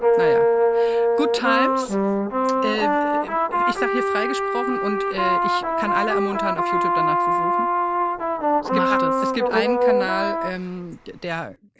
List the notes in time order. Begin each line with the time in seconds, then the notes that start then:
0.00 A#3
1.41 C4
1.88 G3
2.30 C4
2.80 D4
3.27 E4
3.51 F4
3.75 G4
5.17 F4
5.63 E4
5.86 F4
6.09 G4
6.34 E4
6.57 F4
8.19 E4
8.40 D4
8.67 C4
9.38 B3
9.52 A3
9.61 B3
10.06 E4